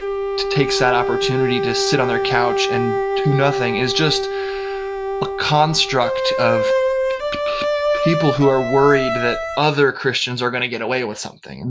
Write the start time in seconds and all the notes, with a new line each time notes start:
0.00 G4
6.01 C5
7.19 D5
8.40 E5